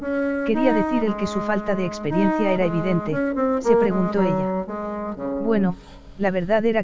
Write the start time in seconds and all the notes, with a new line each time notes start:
0.00 C#4
0.53 D#4
1.05 G#3
2.09 D#4
2.59 G#3
3.10 C#4
3.35 C4
3.63 A#3
3.88 G#3
4.15 F#3
4.66 G#3
5.15 C#3